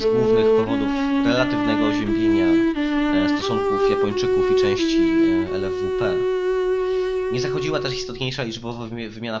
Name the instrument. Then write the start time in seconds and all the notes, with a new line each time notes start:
viola
0.00 A3
0.67 C#4
1.35 D4
2.07 E4
2.75 D4
3.40 G4
4.10 F#4
4.78 E4
5.45 F#4